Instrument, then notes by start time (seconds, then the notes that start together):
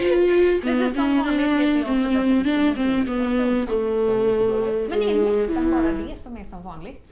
viola
0.00 F4
0.63 B3
0.95 C#4
1.23 D4
1.86 C4
2.44 D4
2.75 C4
3.06 B3
3.67 A3
4.91 G#3
5.48 E3